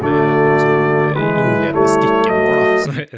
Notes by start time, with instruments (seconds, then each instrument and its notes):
0.00 tuba D3, trombone A3, horn F#4, trumpet D5
1.15 tuba E3, trombone G#3, horn E4, trumpet B4
1.44 tuba F#3
1.71 tuba G3, trombone A3, trumpet C#5
2.28 tuba F#3, horn F#4, trumpet D#5